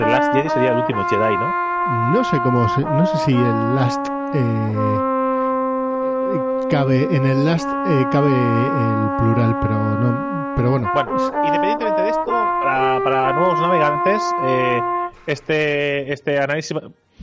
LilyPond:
\new Staff \with { instrumentName = "trombone" } { \time 4/4 \tempo 4 = 127 d'4 dis'4 f'2~ | f'2 dis'4 cis'4~ | cis'2 c'2~ | c'1 |
cis'1~ | cis'2. f'8 c'8 | d'4 dis'4 f'4 g'4 | f'1 | }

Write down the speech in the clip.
The Last Jedi sería el último Jedi, ¿no? No sé cómo, no sé si el last eh, eh, cabe, en el last eh, cabe el plural, pero no, pero bueno. Bueno, independientemente de esto, para, para nuevos navegantes, eh, este, este análisis